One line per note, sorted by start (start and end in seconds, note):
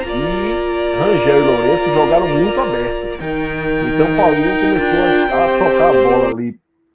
0.00 3.18 A#3
0.00 3.18 F4
0.00 3.16 A#5
0.08 3.20 D5
3.18 4.25 D#3
3.18 4.76 D#4
3.18 5.29 A#4
3.18 6.32 G5
4.25 4.77 D#4
4.77 5.28 D4
4.77 5.30 F4
5.28 6.32 C4
5.28 6.32 G4
5.28 6.32 C5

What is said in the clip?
E Rangel e Lourenço jogaram muito abertos. Então Paulinho começou a, a tocar a bola ali